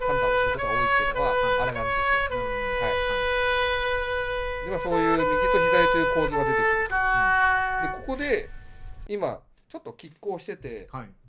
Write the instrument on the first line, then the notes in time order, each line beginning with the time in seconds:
oboe
0.00 B4
0.57 C#5
1.14 B4
1.74 C#5
2.30 B4
4.90 A4
5.17 B4
6.31 A4
6.89 F#4